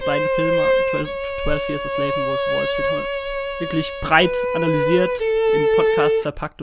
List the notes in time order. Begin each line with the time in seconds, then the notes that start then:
0.00 C5
1.04 C#5
4.18 B4
5.19 A4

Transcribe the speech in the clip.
beiden Filme, 12, 12 Years a Slave und Wolf of Wall Street, haben wir wirklich breit analysiert, in Podcasts verpackt